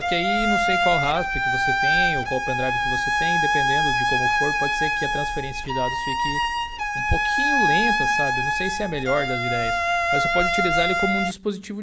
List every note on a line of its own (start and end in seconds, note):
0.00 1.13 F5
1.14 2.25 G5
2.25 5.64 G#5
5.68 6.79 A#5
6.79 9.05 G#5
9.05 11.31 F5